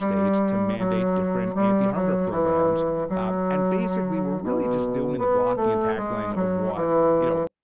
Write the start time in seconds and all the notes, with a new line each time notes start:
0.00 G3
0.78 F#3
1.54 G3
1.94 F#3
2.30 E3
3.09 F#3
4.42 B2
5.17 B3
5.56 A3
5.96 G#3
6.35 F#3
6.74 E3